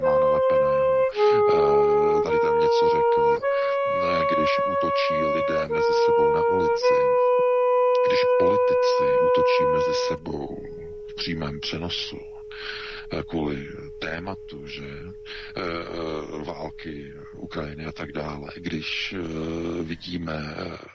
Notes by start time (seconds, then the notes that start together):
0.00 C5
1.12 G#4
2.25 A#4
3.40 C#5
5.69 A#4
6.80 B4
10.19 G#4